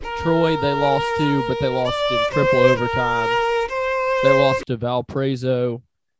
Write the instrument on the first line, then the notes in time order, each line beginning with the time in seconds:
violin
0.03 A#4
1.85 D5
2.32 C5
2.76 A#4
3.68 C5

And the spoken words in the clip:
Troy, they lost two, but they lost in triple overtime. They lost to Valparaiso.